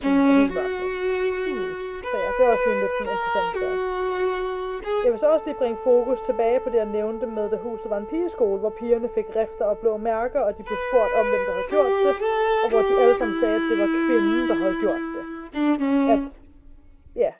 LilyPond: \new Staff \with { instrumentName = "violin" } { \time 4/4 \tempo 4 = 118 cis'4 fis'2. | b'2 ais'4 fis'4~ | fis'4. gis'8 a'2~ | a'1~ |
a'1~ | a'4 b'2 g'4 | a'4 g'4 e'2~ | e'2~ e'8 d'8 cis'4 | }